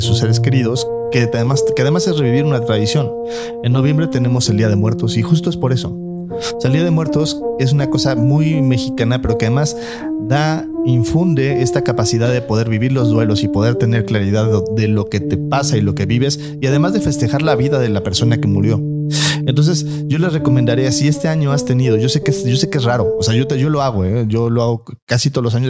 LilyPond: \new Staff \with { instrumentName = "tuba" } { \time 4/4 \tempo 4 = 81 ais,4 ais4 a4 ais4~ | ais4 c'4 f2~ | f8 ais8 c'8 d'8 ais8 dis'8 d'8 c'8~ | c'8 ais4 dis'4 e'4 f'8~ |
f'8 cis'4 d'4 g4 a8~ | a8 d2 d'4 a8~ | a8 d2. d'8~ | d'8 cis'8 b8 a8 g4 a4 | }